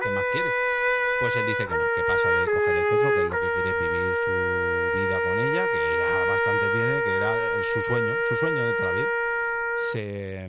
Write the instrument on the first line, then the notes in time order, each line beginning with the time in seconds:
trumpet
0.00 B4
1.70 A#4
2.46 G#4
3.32 A#4